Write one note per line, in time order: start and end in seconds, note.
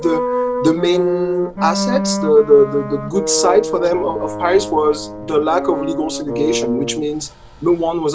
0.00 0.74 B3
0.74 1.52 F3
1.56 2.33 G3
2.33 3.11 G#3
3.11 3.89 D#3
3.90 5.45 G#2
5.45 6.23 C#3
6.25 7.03 A#2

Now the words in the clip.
the, the main assets, the, the, the, the good side for them of, of Paris was the lack of legal segregation, which means no one was